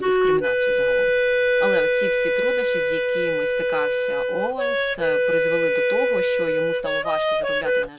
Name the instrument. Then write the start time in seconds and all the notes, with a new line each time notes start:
clarinet
0.00 F#4
0.40 B4
4.57 C#5
4.99 B4
6.84 C#5
7.04 D#5
7.42 C#5
7.64 B4